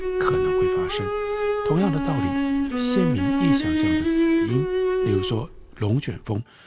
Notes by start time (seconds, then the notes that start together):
0.00 F#4
0.88 G#4
1.79 C#4
2.71 B3
3.17 C#4
3.59 D#4
4.03 E4
4.50 F#4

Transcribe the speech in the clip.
可能会发生。同样的道理，鲜明易想象的死因，例如说龙卷风，